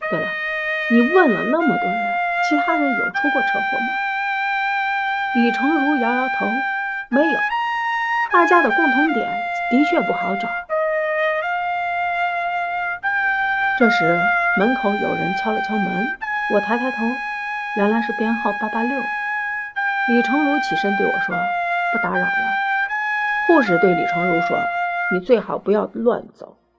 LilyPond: \new Staff \with { instrumentName = "trumpet" } { \time 4/4 \tempo 4 = 76 dis''2 f''2 | g''1~ | g''4 gis''8 ais''4 gis''8 g''8 f''8~ | f''4. dis''4 f''4.~ |
f''8 g''4 f''4 g''4.~ | g''8 gis''2.~ gis''8~ | gis''4 g''2 f''4 | g''4 gis''4 f''2 | }